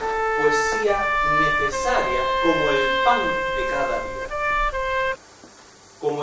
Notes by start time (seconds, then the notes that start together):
0.00 A4
0.86 D5
1.71 C5
4.30 D5
4.72 C5